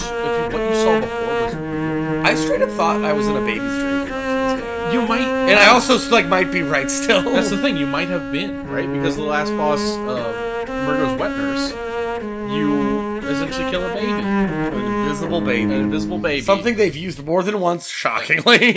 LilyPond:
\new Staff \with { instrumentName = "cello" } { \time 4/4 \tempo 4 = 118 ais4 a4 ais4 dis4~ | dis4 gis2 cis'4 | c'4 ais4 c'4 cis'4~ | cis'1~ |
cis'4 cis4 gis2 | ais4 c'4 cis'4 ais4 | gis2 cis'8 c'8 ais8 gis8 | g8 dis8 gis4 gis,2 | }